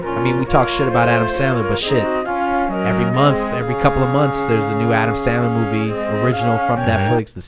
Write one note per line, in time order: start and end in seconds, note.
0.00 0.45 A#2
0.00 0.45 C#4
0.00 0.47 F4
0.00 0.46 A#4
0.45 0.88 A#3
0.45 1.80 F4
0.45 0.90 A#4
0.45 0.90 C#5
0.88 1.33 A3
0.88 1.58 C5
0.88 1.34 C5
1.34 1.81 A#3
1.34 1.79 C#5
1.59 1.81 A#4
1.81 2.26 C4
1.81 2.22 D#4
1.81 2.02 G#4
1.81 2.25 D#5
2.02 2.24 F#4
2.22 3.13 C#4
2.22 2.68 C#4
2.22 2.69 F4
2.22 2.70 F5
2.68 3.13 F#3
2.68 3.13 A#4
2.68 3.60 D#5
3.13 3.59 G#3
3.13 3.62 C4
3.13 6.74 G#4
3.59 5.40 C#3
3.59 5.87 C#4
3.59 5.85 F5
5.43 5.88 C#4
5.87 6.32 G#3
5.87 6.32 C4
5.87 6.31 D#5
6.31 6.76 C#4
6.31 7.01 C#4
6.31 6.76 F5
6.76 7.19 A#3
6.76 7.19 C#5
6.76 7.19 G5
7.01 7.19 D#4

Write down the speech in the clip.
I mean, we talk shit about Adam Sandler, but shit, every month, every couple of months, there's a new Adam Sandler movie, original from Mm-hmm. Netflix.